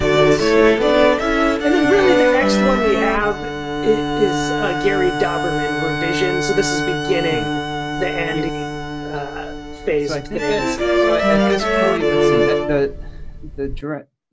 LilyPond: <<
  \new Staff \with { instrumentName = "violin" } { \time 4/4 \tempo 4 = 150 d''4 cis''4 d''4 e''4 | fis''2 e''2 | fis''1~ | fis''1~ |
fis''1~ | fis''1~ | fis''2 a''4 d''4 | e''8 f''16 g''16 e''4 d''2 | }
  \new Staff \with { instrumentName = "violin" } { \time 4/4 a'1~ | a'4 b'2 a'4~ | a'1~ | a'1~ |
a'1~ | a'1~ | a'2. d''4~ | d''4 cis''4 a'2 | }
  \new Staff \with { instrumentName = "viola" } { \time 4/4 fis'4 e'4 d'4 e'4 | d'2. cis'4 | d'1~ | d'1~ |
d'1~ | d'1~ | d'2~ d'8 e'8 f'4 | ais'4 a'8 g'8 f'2 | }
  \new Staff \with { instrumentName = "cello" } { \time 4/4 d4 a4 b4 cis'4 | d'4 b4 g4 a4 | d1~ | d1~ |
d1~ | d1~ | d2 d'8 c'8 ais8 a8 | g4 a4 d2 | }
>>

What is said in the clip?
Let's see. And then really the next one we have it is uh, Gary Dauberman revision. So this is beginning the Andy uh, phase So I think things. So I, at this point, let's see that the the draft.